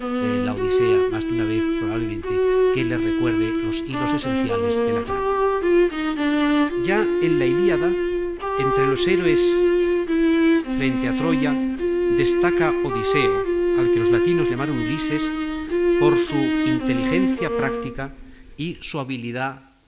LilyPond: \new Staff \with { instrumentName = "viola" } { \time 4/4 \tempo 4 = 107 b4 fis'4 e'2 | fis'4 e'2 d'8 c'8 | ais4 g'4 f'8 dis'8 d'4 | f'2. g'4 |
f'2 e'4 c'4~ | c'4 f'2 g'4 | f'2 dis'2 | f'4 dis'4 c'4 ais4 | }